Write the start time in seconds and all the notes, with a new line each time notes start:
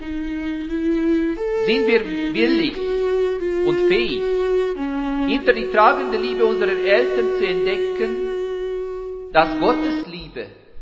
0.00 D#4
0.68 E4
1.36 A4
2.04 D#4
2.34 E4
2.75 F#4
3.39 F4
4.08 F#4
4.75 C#4
5.41 F#4
9.38 D#4